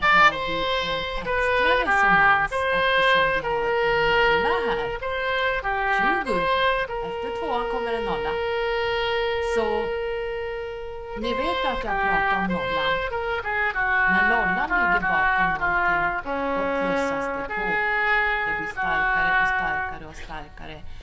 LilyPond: \new Staff \with { instrumentName = "oboe" } { \time 4/4 \tempo 4 = 96 d''8 c''4. b'4 g'4 | c''4. ais'2~ ais'8 | c''4 g'4 c''4 ais'4~ | ais'1~ |
ais'2 c''4 g'4 | c''4 ais'8 gis'8 fis'4. f'8 | fis'4 f'4 cis'2 | gis'2 fis'2 | }